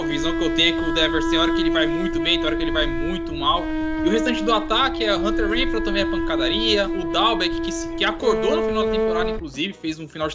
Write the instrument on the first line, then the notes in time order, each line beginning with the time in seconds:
viola
0.00 E4
3.52 D#4
4.70 E4
8.21 A3